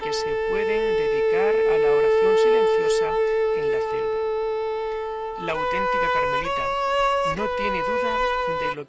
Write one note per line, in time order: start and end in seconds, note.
0.00 5.53 A4
5.53 6.44 B4
6.44 7.36 C#5
7.37 8.74 B4